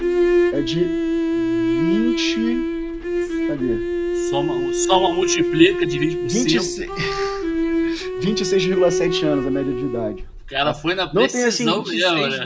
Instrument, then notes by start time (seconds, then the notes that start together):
viola
0.00 F4
0.53 E4
3.02 F4
3.29 E4
3.59 F4
6.87 G4
7.42 E4
8.00 F#4